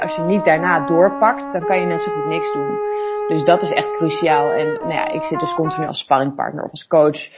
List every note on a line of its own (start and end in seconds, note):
0.00 0.53 D#4
0.53 1.60 C#4
1.60 4.27 G#4
4.27 4.80 A#4
4.80 5.33 D#4
5.33 5.60 F4
5.64 5.90 F#4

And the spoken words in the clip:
Als je niet daarna doorpakt, dan kan je net zo goed niks doen. Dus dat is echt cruciaal. En nou ja, ik zit dus continu als sparringpartner of als coach,